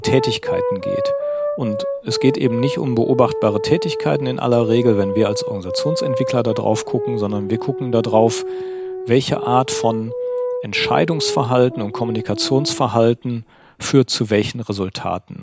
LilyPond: \new Staff \with { instrumentName = "horn" } { \time 4/4 \tempo 4 = 149 a'4 b'4 cis''4 d''4 | cis''4 a'4 b'4 a'4~ | a'2. b'4~ | b'2 c''2 |
b'8 a'8 gis'4 fis'2~ | fis'2. gis'4 | a'4 b'4. a'4 gis'8~ | gis'8 fis'8 e'8 fis'4 e'4. | }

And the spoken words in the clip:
Tätigkeiten geht. Und es geht eben nicht um beobachtbare Tätigkeiten in aller Regel, wenn wir als Organisationsentwickler da drauf gucken, sondern wir gucken da drauf, welche Art von Entscheidungsverhalten und Kommunikationsverhalten führt zu welchen Resultaten.